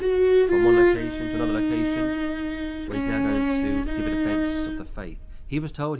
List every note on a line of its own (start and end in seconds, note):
0.00 0.48 F#4
0.48 0.97 F4
0.97 2.90 D#4
2.92 3.86 C#4
3.86 4.83 D#4